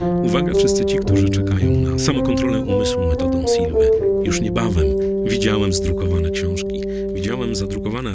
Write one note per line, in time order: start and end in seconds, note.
0.00 0.51 F3
0.51 1.05 G3
1.05 1.58 G2
1.60 2.13 C3
2.13 2.66 C4
2.68 3.17 B3
3.17 3.43 C4
3.43 3.70 A#3
3.72 3.99 A3
3.99 4.25 G3
4.25 4.75 F3
4.75 7.94 G3